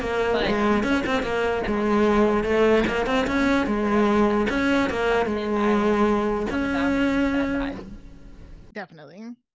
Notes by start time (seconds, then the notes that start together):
0.00 A#3
0.47 G#3
0.83 C#4
1.06 C4
1.22 A#3
1.67 G#3
2.43 A3
2.86 A#3
3.06 C4
3.27 C#4
3.66 G#3
4.49 C#4
4.90 A#3
5.25 G#3
6.50 C#4